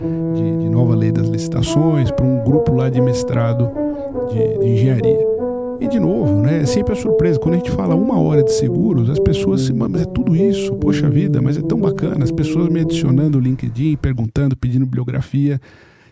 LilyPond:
\new Staff \with { instrumentName = "tuba" } { \time 4/4 \tempo 4 = 145 e1 | e'4 cis'4 ais4 b4 | cis'4 d'8 cis'8 b8 a8 g4 | a4 b4 cis'4 d'4 |
b4 a4 b4 c'4 | a4 f4 g4 c4 | fis4 g4 d2 | e8 g8 fis8 e8 dis4 e4 | }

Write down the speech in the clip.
de, de, nova lei das licitações, para um grupo lá de mestrado de, de, engenharia. E de novo, né, é sempre a surpresa. Quando a gente fala uma hora de seguros, as pessoas se, mas é tudo isso, poxa vida, mas é tão bacana. As pessoas me adicionando o LinkedIn, perguntando, pedindo bibliografia.